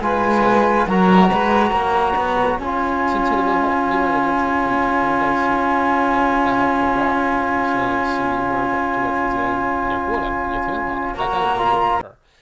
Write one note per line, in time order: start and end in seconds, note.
0.00 0.86 G#3
0.00 0.88 F4
0.00 0.88 B4
0.00 0.87 G#5
0.87 1.29 F#3
0.87 2.61 F#4
0.87 1.31 A#4
0.87 2.59 A#5
1.32 1.71 G#3
1.32 1.72 B4
1.71 2.14 A#3
1.71 12.00 C#5
2.15 2.58 B3
2.59 11.14 C#4
2.59 11.17 F4
2.59 11.16 G#5
11.14 11.99 A#3
11.14 11.57 F#4
11.14 12.01 A#5
11.57 12.00 F4